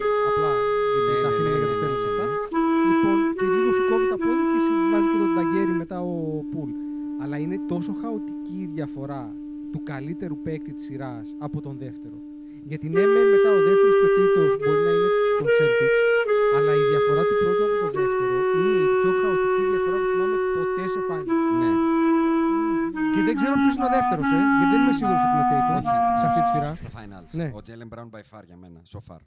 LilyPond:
\new Staff \with { instrumentName = "clarinet" } { \time 4/4 \tempo 4 = 72 gis'2. e'4 | fis'4 e'2 d'4~ | d'1~ | d'2.~ d'8 g'8~ |
g'4. gis'4 ais'4 gis'8~ | gis'4. fis'2~ fis'8~ | fis'4. e'2 dis'8 | cis'8 b8 cis'4 b4 ais4 | }